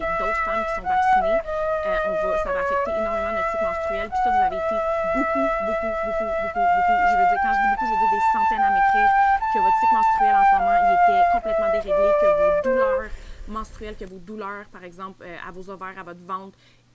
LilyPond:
\new Staff \with { instrumentName = "flute" } { \time 4/4 \tempo 4 = 147 e''2 fis''4 e''8 dis''8~ | dis''2 cis''4 e''4~ | e''2 fis''4 e''4~ | e''1 |
f''2 g''4 a''4~ | a''4 g''2 a''4~ | a''4 g''4 f''2 | e''4 d''2 c''4 | }